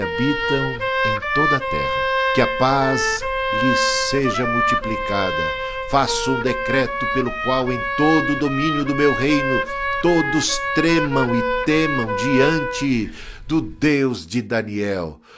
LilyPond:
\new Staff \with { instrumentName = "oboe" } { \time 4/4 \tempo 4 = 149 ais'2 c''4 d''4 | c''2. a'4 | c''2~ c''8 d''16 e''16 d''4 | c''2. ais'4 |
c''4 cis''4 dis''4 cis''4~ | cis''4 dis''4 cis''4 c''4 | cis''4 gis'4 cis''4 b'8 ais'8 | b'4 cis''4 b'2 | }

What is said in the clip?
habitam em toda a terra. Que a paz lhes seja multiplicada. Faço um decreto pelo qual em todo o domínio do meu reino todos tremam e temam diante do Deus de Daniel,